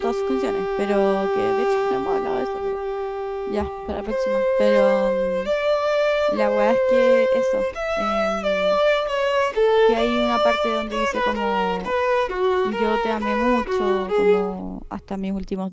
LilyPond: \new Staff \with { instrumentName = "violin" } { \time 4/4 \tempo 4 = 132 g'1~ | g'1~ | g'4 c''2. | d''2 c''2~ |
c''4 e''4. d''4. | cis''4 a'4 d''2 | cis''8 b'8 ais'4 b'4 fis'4 | ais'4 b'4 fis'4 gis'4 | }